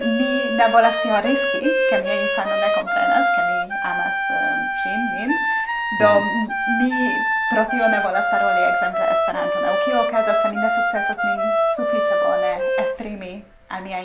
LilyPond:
\new Staff \with { instrumentName = "clarinet" } { \time 4/4 \tempo 4 = 148 cis''2 dis''4 cis''4 | c''4 cis''4 dis''4 f''4~ | f''4 g''2.~ | g''4 a''4 ais''2 |
g''4 a''2 g''4 | f''2 e''4 d''4~ | d''4 e''4 f''4 g''8 f''8 | e''4 d''2 c''4 | }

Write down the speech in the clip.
mi ne volas tion riski ke mia infano ne comprenas, ke mi amas eh, uh, shin, lin. Do mm. mi pro tio ne volas paroli exemple esperanto aŭ kio okazas se mi ne sukcesos min sufiĉe bone esprimi al mia